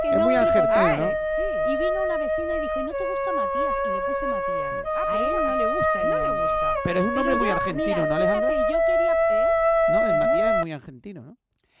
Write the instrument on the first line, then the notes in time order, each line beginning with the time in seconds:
flute
0.00 E5
0.97 D#5
2.90 C#5
4.83 D#5
6.75 C#5
7.74 D#5
8.71 E5